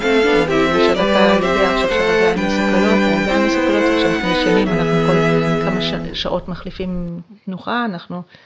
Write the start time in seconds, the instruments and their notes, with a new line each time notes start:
0.00 cello A3, viola C4, violin A4 F5
0.22 cello B3, viola D4
0.47 cello C4, viola E4, violin G4 E5
0.71 viola F4, violin A4
0.94 cello G3, viola G4, violin B4 D5
1.41 cello C4, violin C5 E5
1.89 cello A3, viola A4, violin F#5
2.34 cello G3, viola D4, violin B4 G5
3.26 cello C4, viola E4, violin C5
3.52 cello B3
3.73 cello A3, violin F#5
4.21 cello B3, viola D#4, violin B4
4.44 violin A4
4.65 cello E3, viola B3, violin G#4 E5